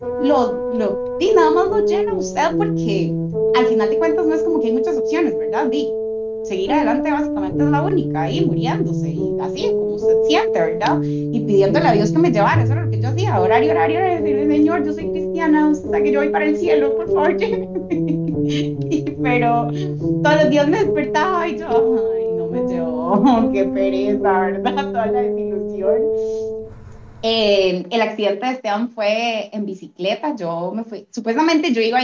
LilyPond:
\new Staff \with { instrumentName = "tuba" } { \time 4/4 \tempo 4 = 72 b4. a8 gis8 fis8 e4 | a1 | d'4 d4 e4 fis8 gis8 | a4 d4 e4 a,4 |
a4 gis4 fis4 gis4 | a8 g8 fis8 e8 d8 cis8 d4 | e8 fis8 gis4 a4 b4 | c'4 g4 gis4 a4 | }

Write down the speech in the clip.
lo, lo, di, nada más lo llena usted porque al final de cuentas no es como que hay muchas opciones, ¿verdad? Di, seguir adelante básicamente es la única, ahí muriéndose y así, como usted siente, ¿verdad? Y pidiéndole a Dios que me llevara, eso era lo que yo hacía, horario, horario, decirle, Señor, yo soy cristiana, usted sabe que yo voy para el cielo, por favor, y, pero todos los días me despertaba y yo, ay, no me llevó, qué pereza, ¿verdad? Toda la desilusión. Eh, el accidente de Esteban fue en bicicleta, yo me fui, supuestamente yo iba a